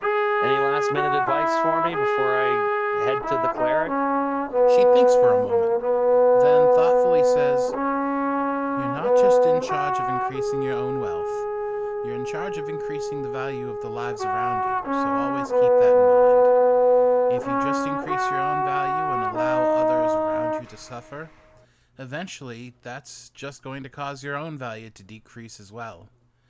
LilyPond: \new Staff \with { instrumentName = "trombone" } { \time 4/4 \tempo 4 = 93 gis'4. fis'8 e'4 gis'4~ | gis'4 e'8 dis'8 cis'4 b4~ | b8 ais8 b2. | cis'2 b4 fis'4 |
gis'1~ | gis'2 fis'4 cis'4 | b2. cis'4 | fis'2 dis'2 | }